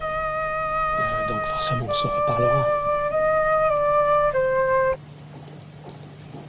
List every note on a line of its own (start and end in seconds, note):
0.00 1.82 D#5
1.86 3.10 D5
3.10 3.70 D#5
3.70 4.32 D5
4.33 4.95 C5